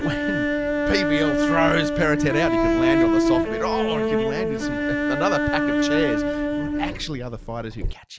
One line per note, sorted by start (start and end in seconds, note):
0.00 2.29 D4
2.29 3.44 E4
3.44 4.59 A3
4.59 6.90 D4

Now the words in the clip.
when PVL throws Perrottet out, he could land on the soft bit. Oh, he could land in some another pack of chairs who are actually other fighters who catch